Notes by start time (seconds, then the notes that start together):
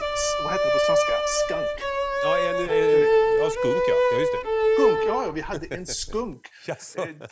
0.00 D5
1.79 C#5
2.67 A4
3.55 B4
4.43 A4